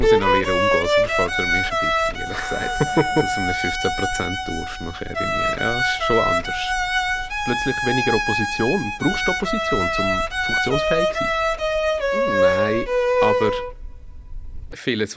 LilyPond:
\new Staff \with { instrumentName = "violin" } { \time 4/4 \tempo 4 = 140 a'8 b'8 cis''4 d''8 e''8 fis''4 | e''4 fis''2.~ | fis''1 | e''4 fis''4 e''4 fis''4~ |
fis''4 gis''2.~ | gis''4 fis''4 e''2 | fis''4 dis''4 e''4 dis''4 | cis''2 b'2 | }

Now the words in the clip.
muss ich noch lernen umgehen. Das überfordert mich ein bisschen, ehrlich gesagt. Aus einem 15 Prozent Dorf nachher irgendwie. Ja, ist schon anders plötzlich weniger Opposition. Brauchst du Opposition, um funktionsfähig zu sein? Nein, aber vieles,